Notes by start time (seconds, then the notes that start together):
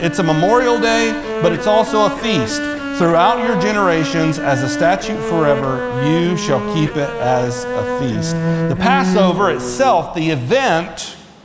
0.00 D4
1.22 A3
1.56 B3
1.86 C#4
2.20 A3
2.48 D4
2.78 C#4
3.11 B3
3.75 C#4
4.36 D4
5.01 A3
5.64 B3
6.23 G#3
6.89 A#3
7.46 B3
8.13 E3
8.77 F#3
9.35 B2